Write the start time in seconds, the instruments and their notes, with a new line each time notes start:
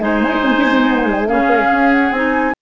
0.00 bassoon G#3, clarinet D#4, oboe C5, flute G#5
1.27 bassoon C#3, clarinet C#4, oboe G#4, flute F5
1.71 bassoon C#4
1.91 flute F#5
2.11 bassoon C4, clarinet D#4, flute G#5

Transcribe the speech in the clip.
am I confusing him with La Volpe?